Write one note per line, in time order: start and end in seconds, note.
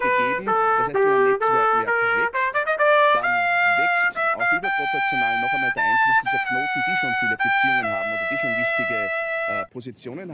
0.00 0.44 B4
0.46 0.92 A4
0.94 1.40 G4
1.40 1.86 A4
1.86 2.32 A#4
2.33 2.53 C5
2.53 2.65 D5
2.66 2.77 D#5
2.78 3.22 D5
3.22 4.14 F5
4.15 4.38 E5
4.39 4.62 F5
4.62 5.76 G5
5.76 6.22 A5
6.25 6.45 G5
6.45 7.38 F#5
7.38 7.83 G5
7.83 9.67 E5